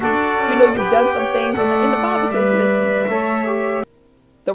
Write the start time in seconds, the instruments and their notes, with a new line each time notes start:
0.00 double bass D4, trombone F#4, saxophone A4, trumpet D5
0.36 double bass C#4
0.76 double bass B3, trombone G4, saxophone B4, trumpet G5
1.15 saxophone C#5
1.53 double bass A3, trombone A4, saxophone D5, trumpet F#5
2.28 double bass G3, trombone B4, trumpet E5
3.07 double bass A3, trombone A4, saxophone C#5
3.46 trombone G4